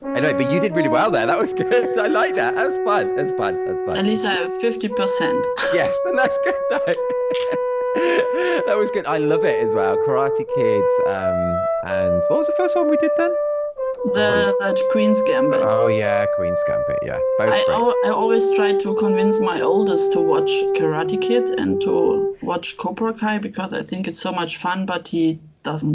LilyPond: \new Staff \with { instrumentName = "horn" } { \time 4/4 \tempo 4 = 86 cis'4 dis'8 f'8 fis'2~ | fis'2. b'4 | cis''2 b'2~ | b'4 a'2 b'4 |
e''4 d''2~ d''8. c''16 | b'4 c''2 d''4~ | d''8 c''4 b'8 g'4 a'4 | g'2 fis'4 g'4 | }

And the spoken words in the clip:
Anyway, but you did really well there. That was good. I like that. That's fun. That's fun. That's fun. At least I have fifty percent. yes, and that's good though. that was good. I love it as well. Karate Kids. Um, and what was the first one we did then? The, the Queen's Gambit. Oh yeah, Queen's Gambit. Yeah, both I, al- I always try to convince my oldest to watch Karate Kid and to watch Cobra Kai because I think it's so much fun, but he doesn't